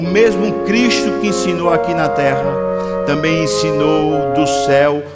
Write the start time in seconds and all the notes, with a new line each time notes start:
0.00 C#3 F4 G#4 C#5
0.79 C#4
1.25 C4
1.61 A#3 A#4 C#5 F5
2.03 G#3
2.41 F#3 D#5
3.22 G#3 G#4 C5
4.06 C#3 C#5 F5